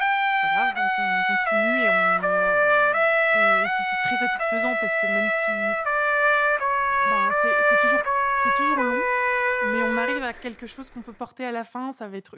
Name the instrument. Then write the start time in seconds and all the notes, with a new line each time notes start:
trumpet
0.00 G5
0.75 F#5
1.46 E5
2.22 D5
2.93 E5
3.65 F#5
4.39 E5
5.85 D5
6.59 C#5
7.30 D5
8.05 C#5
8.77 B4